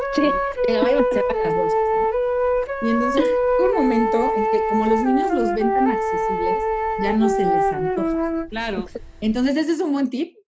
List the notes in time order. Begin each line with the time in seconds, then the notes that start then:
0.00 C#5
0.56 B4
1.33 A4
2.11 B4
2.67 C#5
3.19 B4
3.72 A4
5.04 G4
5.30 F4
5.59 G4
5.85 A4
7.19 G4
7.72 F#4
7.95 E4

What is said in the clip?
Sí. Llegaba y vaciaba las bolsas, ¿no? Y entonces, un momento en que como los niños los ven tan accesibles, ya no se les antoja. Claro. Entonces, ese es un buen tip.